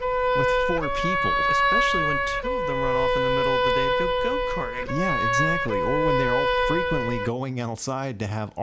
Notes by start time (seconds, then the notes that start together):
0.00 B4
0.81 C#5
2.43 B4
4.87 C#5
5.68 B4